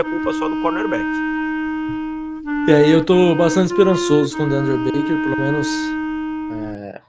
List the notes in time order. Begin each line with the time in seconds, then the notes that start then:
0.00 D#4
2.43 D4
3.06 D#4
3.66 F4
4.30 D#4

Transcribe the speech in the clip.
é culpa só do cornerback. E aí eu tô bastante esperançoso com o DeAndre Baker, pelo menos é,